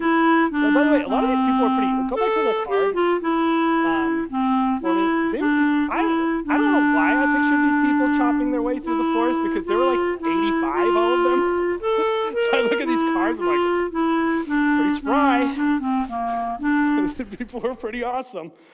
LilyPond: \new Staff \with { instrumentName = "clarinet" } { \time 4/4 \tempo 4 = 112 e'4 d'4 c'2 | a'4 g'8 f'8 e'2 | c'4 e'4 d'4 e'4 | d'1~ |
d'8 e'4. f'4 e'4 | f'2 a'4 ais'4 | e'4 f'4 e'4 d'4 | cis'4 d'8 c'8 ais4 d'4 | }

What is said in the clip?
But by the way, a lot of these people are pretty. Go back to the card um, for me. They, I, I don't know why I pictured these people chopping their way through the forest because there were like 85, all of them. so I look at these cards, I'm like, pretty spry. people were pretty awesome.